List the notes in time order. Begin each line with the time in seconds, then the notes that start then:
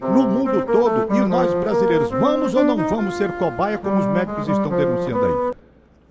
0.00 C3
0.44 C4
0.67 A#3
0.84 A3
1.08 G3
1.28 F3
1.69 A#3
2.09 C4
2.55 D4
2.76 D#4
2.97 F4
3.83 G3
4.25 G#3
4.46 G3
4.68 F3
5.11 B3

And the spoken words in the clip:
no mundo todo, e nós brasileiros, vamos ou não vamos ser cobaia como os médicos estão denunciando aí?